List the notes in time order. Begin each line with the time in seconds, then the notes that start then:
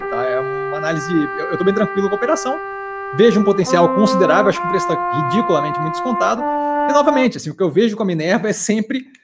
0.00 G4
3.65 C4
4.53 F4
6.36 D4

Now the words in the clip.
Tá? É uma análise, eu estou bem tranquilo com a operação, vejo um potencial considerável, acho que o preço está ridiculamente muito descontado, e novamente, assim, o que eu vejo com a Minerva é sempre,